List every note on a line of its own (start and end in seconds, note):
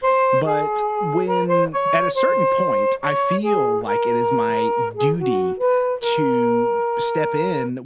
0.01 0.44 C5
0.44 1.26 G#4
1.26 1.46 A#4
1.46 1.68 C5
1.71 2.14 C#5
2.14 2.99 C5
3.00 3.40 C#5
3.40 3.83 G#4
3.86 4.93 A#4
4.94 5.15 G#4
5.16 5.57 F#4
5.57 6.00 B4
6.00 7.69 A#4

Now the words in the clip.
But when at a certain point, I feel like it is my duty to step in